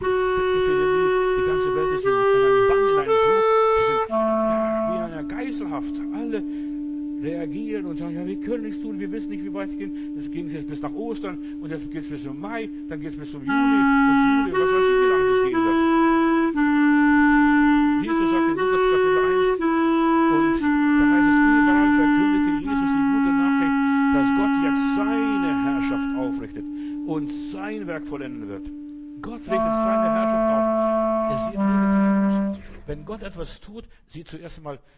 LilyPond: \new Staff \with { instrumentName = "clarinet" } { \time 4/4 \tempo 4 = 59 fis'2 g'4 a'4 | a4 d'2.~ | d'1~ | d'4~ d'16 cis'4 fis'4 e'8.~ |
e'16 d'4. e'8 fis'4 e'8.~ | e'16 d'2 cis'4.~ cis'16~ | cis'2 d'2~ | d'4 a2 g4 | }